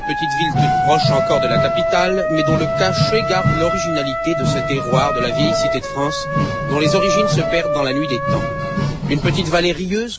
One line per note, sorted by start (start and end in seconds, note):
0.00 0.52 G#5
0.53 1.03 F#5
1.03 2.06 E5
2.06 2.57 D#5
2.57 4.75 E5
4.75 5.27 D#5
5.27 5.79 E5
5.80 6.82 C#5
6.82 7.33 D5
7.38 7.60 E5
7.60 7.86 D5
7.87 8.91 C#5